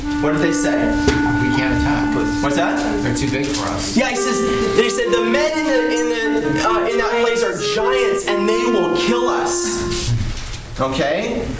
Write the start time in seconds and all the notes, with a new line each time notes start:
0.00 D4
4.13 G4
5.03 F4
5.48 D#4
6.21 D4
6.40 D#4
6.65 F4
6.88 G4
6.99 G#4
7.08 A#4
7.56 G#4
7.77 G4
8.23 F4